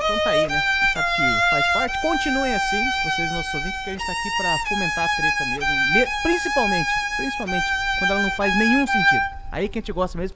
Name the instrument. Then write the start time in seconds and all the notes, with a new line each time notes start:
violin
0.00 D#5
0.48 G5
0.95 F5
1.87 G5
3.98 A#5
4.64 G#5
5.60 G5
6.05 G#5
7.47 G5
8.40 G#5
8.86 G5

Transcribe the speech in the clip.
então tá aí, né? A gente sabe que faz parte. Continuem assim, vocês nossos ouvintes, porque a gente tá aqui para fomentar a treta mesmo, me principalmente, principalmente quando ela não faz nenhum sentido. Aí que a gente gosta mesmo,